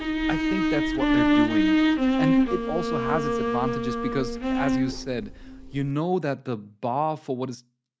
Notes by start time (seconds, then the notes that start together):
0.00 D#4
1.00 D4
1.48 D#4
1.96 C4
2.47 A#3
4.41 C4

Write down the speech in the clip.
I think that's what they're doing. And it also has its advantages because, as you said, you know that the bar for what is